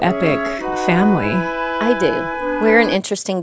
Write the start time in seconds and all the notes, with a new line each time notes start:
0.00 C#4 G#4 C#5 E5
0.57 D#4 F#4 B4 F#5
1.17 E4 G#5
2.38 B3 D4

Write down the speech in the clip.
epic family. I do. We're an interesting